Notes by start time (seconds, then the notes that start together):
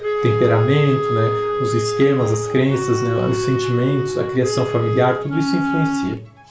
0.00 G#4
2.67 F#4
4.40 G#4
5.26 C#4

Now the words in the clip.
temperamento, né, os esquemas, as crenças, né, os sentimentos, a criação familiar, tudo isso influencia.